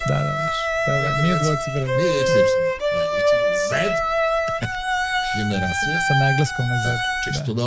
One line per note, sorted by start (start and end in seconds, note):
0.00 1.84 E5
1.86 2.78 C5
2.79 3.71 D5
3.71 4.61 E5
4.61 5.53 F#5
5.53 6.45 G5
6.45 7.38 F#5